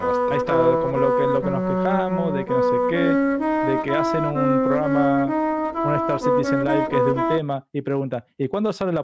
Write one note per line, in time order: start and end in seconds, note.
0.00 0.43 B3
0.46 0.93 E3
0.93 1.39 B3
1.41 2.46 F#3
2.46 2.92 B3
2.92 3.39 C#4
3.39 3.86 D#4
3.87 4.33 E4
4.33 4.80 C4
4.80 5.27 C#4
5.27 5.73 D#4
5.73 6.20 E4
6.20 6.42 B3
6.42 6.65 C#4
6.66 6.89 D#4
6.91 7.14 B3
7.15 7.38 E4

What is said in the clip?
Ahí está, como lo que, lo que nos quejamos, de que no sé qué, de que hacen un programa, un Star Citizen Live que es de un tema y preguntan, ¿y cuándo sale la